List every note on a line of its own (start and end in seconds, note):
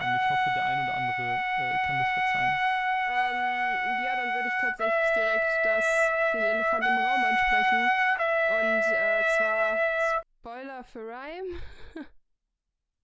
0.00 4.77 F#5
4.79 6.81 E5
6.81 8.17 F#5
8.18 10.22 E5